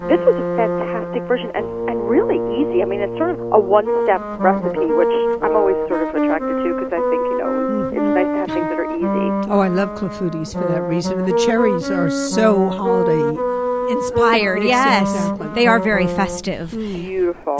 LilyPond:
\new Staff \with { instrumentName = "bassoon" } { \time 4/4 \tempo 4 = 117 f2. ais,4~ | ais,2.~ ais,8 ais8 | gis8 g8 f16 dis16 ais4 dis4 dis'8 | d'8 c'4 b4 c'4 d'8~ |
d'8 dis'4 g4 gis4.~ | gis8 f4 fis8 ais8 b8 cis'4 | fis4 ais4 b4. ais8 | gis4 g4 gis8 fis8 f4 | }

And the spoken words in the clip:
this was a fantastic version and and really easy. I mean, it's sort of a one-step recipe, which I'm always sort of attracted to because I think you know it's mm-hmm. nice to have things that are easy. Oh, I love clafoutis for that reason. And the cherries are so holiday. Inspired, yes. exactly. They are very festive. Beautiful.